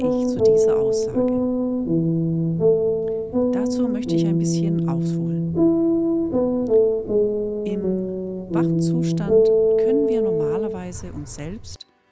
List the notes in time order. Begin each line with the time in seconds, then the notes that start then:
0.00 B3
0.38 A3
1.14 B3
1.86 E3
2.59 A3
3.32 B3
4.06 E3
5.56 E4
6.32 B3
6.67 A3
7.07 G#3
7.80 F#3
8.49 E3
9.27 A3